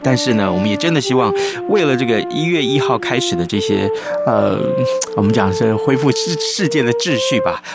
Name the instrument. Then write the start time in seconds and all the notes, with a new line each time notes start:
horn
0.00 D4
1.02 G4
1.52 F4
2.53 G4
2.98 F4
3.52 A4
4.03 D5
4.54 C5
5.04 A4
6.56 A#4
7.05 C5